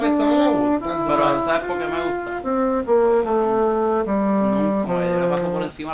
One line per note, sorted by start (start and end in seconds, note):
0.00 0.80 D4
0.80 1.61 E4
1.61 2.42 F4
2.43 2.83 C4
2.86 3.24 A#3
3.24 4.05 A3
4.05 4.86 G3
4.86 5.67 F3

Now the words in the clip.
persona le gustan, tú Pero sabes. ¿sabes por qué me gusta? Pues cabrón, nunca, yo le paso por encima